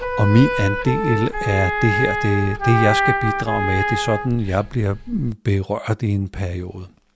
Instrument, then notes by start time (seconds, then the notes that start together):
oboe
0.00 B4
0.85 A4
1.32 G#4
2.59 G4
3.45 G#4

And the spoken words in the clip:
Og min andel er det her, det, det jeg skal bidrage med, det er sådan, jeg bliver berørt i en periode.